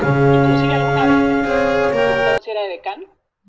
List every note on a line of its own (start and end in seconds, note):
0.00 0.97 C#3
0.00 1.44 C#4
0.00 1.45 G#4
0.00 1.92 F5
0.97 1.44 C#4
1.44 1.91 C4
1.44 1.92 G#4
1.44 2.38 C#5
1.91 2.38 A#3
1.91 2.38 A#4
1.91 2.38 G5